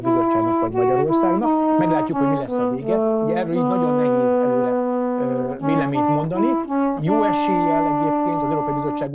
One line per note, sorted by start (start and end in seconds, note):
0.00 0.70 E4
0.70 1.05 F#4
1.05 1.40 E4
1.40 2.09 D#4
2.09 2.44 C#4
2.44 2.79 B3
2.79 3.48 A3
3.48 5.57 B3
5.57 5.91 C#4
5.91 6.26 D4
6.31 6.65 E4
6.65 7.00 C#4
7.03 9.07 D4